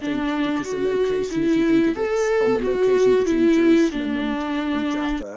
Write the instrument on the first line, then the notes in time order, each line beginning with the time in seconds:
viola
0.01 D4
0.64 F#4
1.30 E4
1.95 A4
2.61 F#4
3.25 E4
3.91 D4